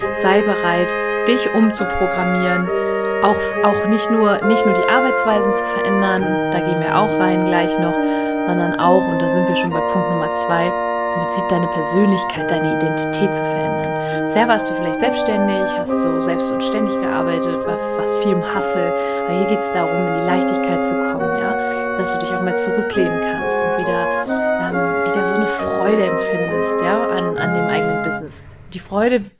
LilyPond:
<<
  \new Staff \with { instrumentName = "trumpet" } { \time 4/4 \tempo 4 = 68 dis''2 f''4 dis''4~ | dis''4 f''4 d''4 g''4~ | g''2 a''4 ais''4~ | ais''2 g''2~ |
g''2 dis''2~ | dis''4 f''2. | fis''2 gis''4. fis''8 | f''8 fis''8 dis''2 f''4 | }
  \new Staff \with { instrumentName = "horn" } { \time 4/4 c''2 cis''2~ | cis''4 c''4 ais'2~ | ais'2 c''4 d''4~ | d''2 ais'2~ |
ais'8 c''8 d''4 c''2~ | c''4 cis''2.~ | cis''2 dis''8 c''8 cis''8 dis''8 | gis'4 ais'4 gis'2 | }
  \new Staff \with { instrumentName = "trombone" } { \time 4/4 gis'2. ais'4 | gis'4 f'2 dis'4~ | dis'2. f'4~ | f'2 dis'2~ |
dis'4 d'4 g'2 | gis'1 | fis'4. ais'8 gis'8 fis'8 f'8 dis'8 | cis'4. c'16 ais16 c'4 gis4 | }
  \new Staff \with { instrumentName = "tuba" } { \time 4/4 gis2 cis'4 g4 | gis4 a4 ais4 dis4 | dis'4 d'4 c'4 ais4~ | ais2 dis2 |
dis'4 b4 c'2 | gis4 cis'2 c'4 | ais2 c'8 gis8 ais8 c'8 | cis'4 fis4 gis4 cis4 | }
>>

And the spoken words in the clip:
Sei bereit, dich umzuprogrammieren, auch, auch nicht nur, nicht nur die Arbeitsweisen zu verändern, da gehen wir auch rein gleich noch, sondern auch, und da sind wir schon bei Punkt Nummer zwei, im Prinzip deine Persönlichkeit, deine Identität zu verändern. Bisher warst du vielleicht selbstständig, hast so selbst und ständig gearbeitet, war fast viel im Hassel. Aber hier geht es darum, in die Leichtigkeit zu kommen, ja, dass du dich auch mal zurücklehnen kannst und wieder ähm, wieder so eine Freude empfindest, ja, an an dem eigenen Business. Die Freude